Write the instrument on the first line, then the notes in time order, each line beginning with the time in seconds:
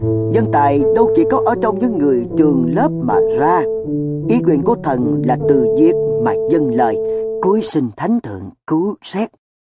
tuba
0.00 A2
0.78 A3
1.53 F#3
2.30 E3
3.09 A3
3.84 D3
4.22 E3
4.60 F#3
5.00 D3
5.40 A3